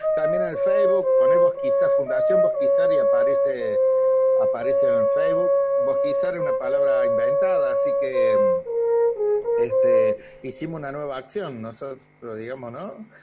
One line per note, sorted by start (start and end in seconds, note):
0.00 0.51 D#5
0.52 1.02 C#5
1.03 1.53 C5
1.54 2.05 C#5
2.06 2.53 D#5
2.53 3.55 C#5
3.58 4.59 C5
4.59 6.37 C#5
6.37 6.61 C5
6.61 8.12 C#5
8.12 8.63 C5
8.65 9.16 A#4
9.16 9.41 G#4
9.44 9.69 A#4
9.69 10.19 C5